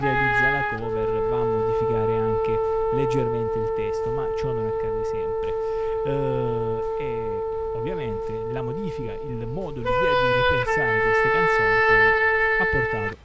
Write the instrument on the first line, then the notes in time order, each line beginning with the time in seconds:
oboe
0.00 G#4
0.81 A4
9.84 B4
10.66 A4